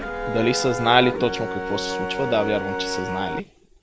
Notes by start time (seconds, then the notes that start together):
0.00 G#3 B3 G#4 F5
1.14 F#3 C#4 A#4 F#5